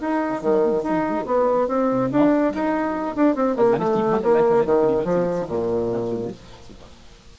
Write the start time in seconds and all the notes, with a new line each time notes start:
0.00 D#4
0.41 D#3
0.83 D#4
1.26 B3
1.67 C4
2.11 D4
2.54 D#4
3.15 D4
3.35 C4
3.56 A#3
3.78 A3
4.23 A#3
4.65 D#3
5.04 F3
5.47 A#2